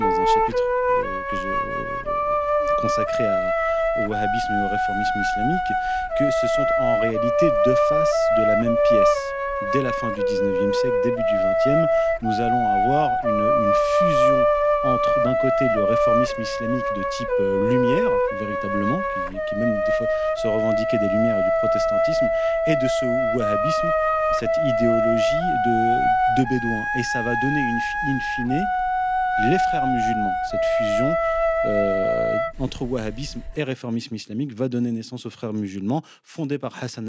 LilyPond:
\new Staff \with { instrumentName = "flute" } { \time 4/4 \tempo 4 = 59 a'8 b'8 cis''4 d''4 e''4 | fis''2 e''4 d''4 | e''8 d''8 cis''4 b'4 e''4 | fis''4 d''2 e''8 d''8 |
cis''4 b'4 cis''4 dis''4 | e''2. dis''4 | e''4 fis''4 gis''2 | fis''2 e''2 | }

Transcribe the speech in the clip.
dans un chapitre euh, que j'ai euh, consacré au wahhabisme et au réformisme islamique, que ce sont en réalité deux faces de la même pièce dès la fin du 19e siècle, début du 20e, nous allons avoir une, fusion entre, d'un côté, le réformisme islamique de type euh, lumière, véritablement, qui, qui, même des fois se revendiquait des lumières et du protestantisme, et de ce wahhabisme, cette idéologie de, de bédouins. Et ça va donner une, in fine les frères musulmans, cette fusion euh, entre wahhabisme et réformisme islamique va donner naissance aux frères musulmans, fondés par Hassan